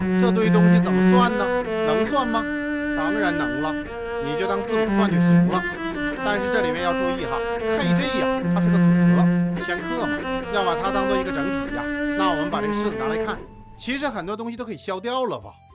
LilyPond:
\new Staff \with { instrumentName = "cello" } { \time 4/4 \tempo 4 = 144 fis4 f4 fis4 b4 | a4 d'2.~ | d'4~ d'16 ais2 a8 g16~ | g16 f4 f'8 e'8 d'8 c'8 b8.~ |
b16 c'4 ais4 a8 f8 c'8.~ | c'16 f2~ f8. f'8 e'8 | d'8 c'8 ais4 c'4 cis'4 | d'2 gis4 a4 | }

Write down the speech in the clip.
这堆东西怎么算呢？能算吗？当然能了，你就当字母算就行了。但是这里面要注意哈，kg 呀，它是个组合，千克嘛，要把它当做一个整体呀。那我们把这个式子拿来看。其实很多东西都可以消掉了吧？